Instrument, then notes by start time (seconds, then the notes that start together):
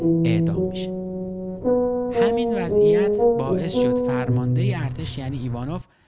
tuba
0.00 E3
0.55 F#3
1.64 B3
2.14 A#3
2.69 G#3
3.18 A#3
3.48 F#3
3.73 B3
4.26 B2